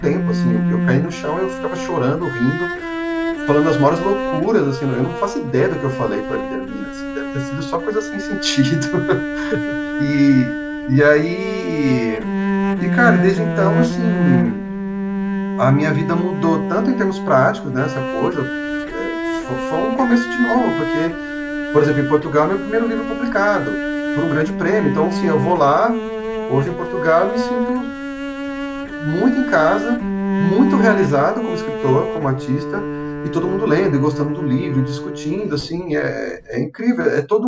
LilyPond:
\new Staff \with { instrumentName = "cello" } { \time 4/4 \tempo 4 = 54 f4 c'4 f'8 e'8 d'8 c'8 | ais4 c'4 cis'4 d'4~ | d'2 a4 g8 f8 | e8 f8 g2. |
c'8 d'8 e'8 c'8 f'8 e'8 d'4 | cis'4 d'4 g4 a4 | b4 cis'4 d'4 g4 | a4 d2. | }